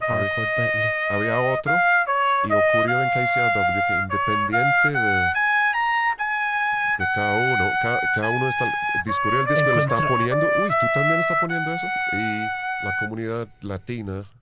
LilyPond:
\new Staff \with { instrumentName = "trumpet" } { \time 4/4 \tempo 4 = 146 dis''1 | f''4 cis''4 dis''4 f''4~ | f''2 cis''4 f''4 | fis''4 gis''4 ais''4 gis''4~ |
gis''4 fis''2. | gis''2 cis''4 d''4 | cis''4 d''4 e''2 | fis''1 | }